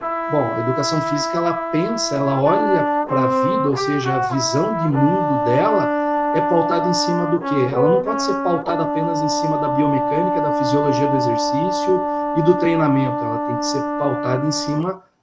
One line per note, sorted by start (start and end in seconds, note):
0.01 2.45 E4
2.45 3.07 D4
3.09 3.71 C4
3.76 4.05 G4
4.05 4.31 F#4
4.31 4.93 E4
4.93 7.41 D4
7.41 7.72 C#4
7.73 8.04 B3
8.04 8.65 C#4
8.68 14.83 D4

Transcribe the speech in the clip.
Bom, a educação física ela pensa, ela olha para a vida, ou seja, a visão de mundo dela é pautada em cima do quê? Ela não pode ser pautada apenas em cima da biomecânica, da fisiologia do exercício e do treinamento. Ela tem que ser pautada em cima